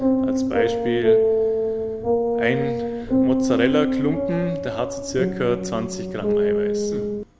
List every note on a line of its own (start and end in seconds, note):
0.00 0.52 C4
0.53 1.02 A#3
1.02 2.03 A3
2.03 3.07 A#3
3.09 4.12 C4
4.12 5.16 C#4
5.18 6.20 F#3
6.20 7.23 G#3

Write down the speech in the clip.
als Beispiel ein Mozzarella-Klumpen, der hat so circa 20 Gramm Eiweiß. Hm.